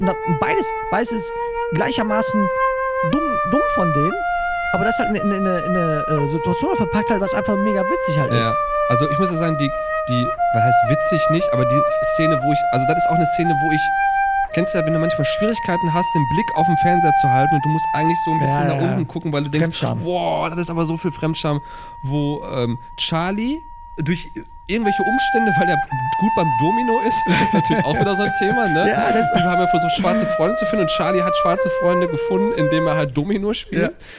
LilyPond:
\new Staff \with { instrumentName = "flute" } { \time 4/4 \tempo 4 = 58 a'4 ais'4 c''4 d''4 | f''4 dis''4 ais'4 c''4 | d''4 dis''4 f''8 dis''8 d''8 dis''8 | f''4 g''4 dis''4 ais''4 |
g''4 a''4 ais''2~ | ais''1 | g''4 a''2 g''4 | f''4 dis''4 d''8 c''8 ais'8 c''8 | }